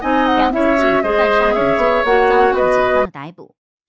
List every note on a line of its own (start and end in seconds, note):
0.00 0.53 C4
0.00 0.51 D#4
0.00 0.51 D#5
0.00 0.26 G#5
0.26 0.51 F#5
0.51 1.03 C#4
0.51 0.76 E4
0.51 1.03 C#5
0.51 1.02 E5
0.77 1.03 F#4
1.02 1.54 G#3
1.02 2.05 G#4
1.02 1.53 C5
1.02 1.53 D#5
1.53 1.76 C#4
1.53 2.55 C#5
1.53 2.03 E5
1.76 2.02 B3
2.04 2.53 A#3
2.04 3.05 F#4
2.04 2.55 F#5
2.53 3.04 B3
2.53 3.05 B4
2.53 3.05 D#5